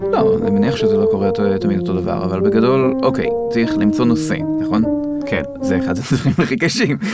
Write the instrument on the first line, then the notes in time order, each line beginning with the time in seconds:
tuba
0.00 G3
0.17 A3
0.41 A#3
0.78 A3
1.21 A#3
1.60 F3
2.38 G3
2.80 C4
3.22 A#3
3.62 D#4
4.01 D#3
4.38 D#4
4.83 D4
5.20 C#4
5.59 C4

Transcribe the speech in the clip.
לא, אני מניח שזה לא קורה תמיד אותו דבר, אבל בגדול, אוקיי, צריך למצוא נושא, נכון? כן. זה אחד הדברים הכי קשים,